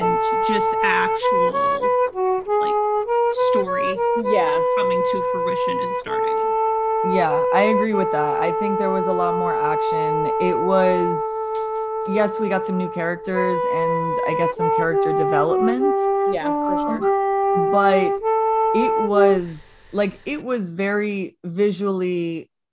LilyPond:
\new Staff \with { instrumentName = "saxophone" } { \time 4/4 \tempo 4 = 99 a'2 b'8 cis''8 b'8 fis'8 | gis'4 ais'8 b'8 cis''8 ais'8 b'4~ | b'2 a'2 | b'4 a'2.~ |
a'1~ | a'2 b'2 | a'8 g'4 fis'8 g'4 d'4 | g'2 a'4. g'8 | }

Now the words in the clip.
and just actual story yeah. coming to fruition and starting. Yeah, I agree with that. I think there was a lot more action. It was, yes, we got some new characters and I guess some character development, Yeah, for sure. but it was like, it was very visually